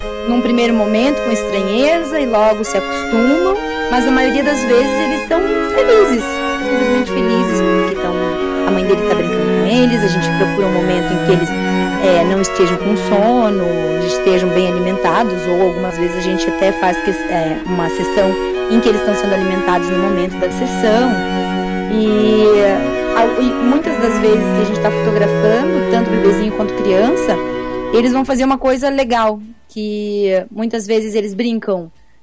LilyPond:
<<
  \new Staff \with { instrumentName = "violin" } { \time 4/4 \tempo 4 = 68 dis''2. f''4 | g''4 gis''4 e''4 fis''4 | cis''4 dis''2 gis''4 | fis''2 e''8 dis''4.~ |
dis''2 gis''2 | ais''4 gis''2 fis''4~ | fis''4 dis''2 e''8 dis''8 | cis''2 b'2 | }
  \new Staff \with { instrumentName = "violin" } { \time 4/4 c''2. cis''8 c''8 | ais'4 c''4 gis'4 cis''8 b'8 | ais'8 gis'8 fis'4 gis'8 a'8 b'4~ | b'4 ais'8 b'8 cis''8 ais'8 b'4~ |
b'1 | ais'4 dis''4 cis''4 ais'4~ | ais'4 fis'2 b'4~ | b'4 ais'4 fis'2 | }
  \new Staff \with { instrumentName = "viola" } { \time 4/4 gis'1 | dis'2 e'8 dis'8 cis'4 | fis'8 e'8 dis'8 cis'8 b4. cis'8 | dis'4 cis'4 fis'2~ |
fis'2 e'2 | fis'2 f'4 cis'4~ | cis'4 b8 cis'8 dis'8 cis'8 b4 | gis'4 fis'8 e'8 dis'2 | }
  \new Staff \with { instrumentName = "cello" } { \time 4/4 gis2. cis'4 | dis'4 gis4 cis'8 b8 ais8 gis8 | fis4 b8 ais8 gis8 fis8 e4 | dis8 e8 fis8 gis8 ais8 fis8 b4~ |
b2 e'4 dis'4 | cis'4 b4 cis'4 fis4~ | fis4 b,4 b8 ais8 gis8 fis8 | e4 fis4 b,2 | }
>>